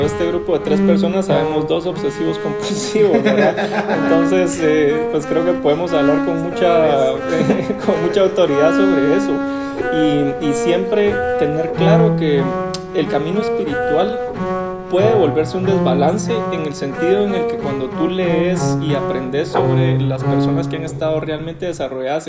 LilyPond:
\new Staff \with { instrumentName = "double bass" } { \time 4/4 \tempo 4 = 92 gis4 g4 dis4 gis4~ | gis2 cis'4 c'8 ais8 | c'4 cis'4 ais4 c'4 | gis4 cis'2 b4 |
ais4 b4 e4 fis4 | gis8 ais8 b4 fis4 b,4 | f4 fis4 b8 ais8 gis8 fis8 | f8 cis8 fis4 c4 cis4 | }